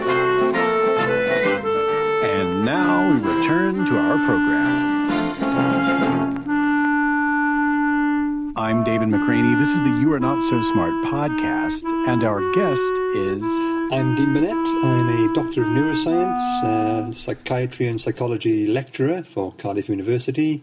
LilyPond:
\new Staff \with { instrumentName = "clarinet" } { \time 4/4 \tempo 4 = 112 fis'4 a'4 b'4 a'4~ | a'4 d'4 e'4 d'4~ | d'2 cis'2 | d'1 |
a4 d'2 e'4~ | e'4 dis'4 e'4 fis'4~ | fis'4 e'4 dis'4 e'4~ | e'4 dis'4 b2 | }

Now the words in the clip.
And now we return to our program. I'm David McRaney. This is the You Are Not So Smart podcast, and our guest is. I'm Dean Burnett. I'm a Doctor of Neuroscience, uh, Psychiatry and Psychology lecturer for Cardiff University,